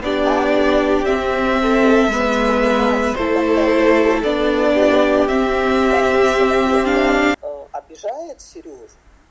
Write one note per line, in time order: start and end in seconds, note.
0.00 1.05 B3
0.00 1.05 D4
0.00 1.61 G4
0.00 1.05 D5
1.05 2.10 C4
1.05 2.07 C4
1.05 3.14 E5
1.61 2.12 A4
2.07 3.13 G#3
2.07 3.16 B3
2.07 3.17 B4
3.14 4.23 A3
3.14 4.24 E4
3.14 4.74 A4
3.14 4.19 C5
4.23 5.28 B3
4.23 5.28 D4
4.23 5.27 D5
4.74 7.34 G4
5.27 6.84 C4
5.27 7.34 C4
5.27 6.85 E5
6.84 7.34 D4
6.84 7.34 F5